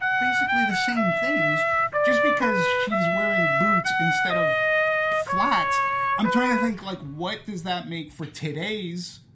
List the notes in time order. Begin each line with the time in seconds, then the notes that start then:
0.00 F#5
0.48 G5
0.70 F#5
0.95 E5
1.92 D5
2.40 B4
2.90 E5
3.84 F#5
4.29 D#5
5.26 C#5
6.24 B4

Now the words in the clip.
basically the same things just because she's wearing boots instead of flats. I'm trying to think like what does that make for today's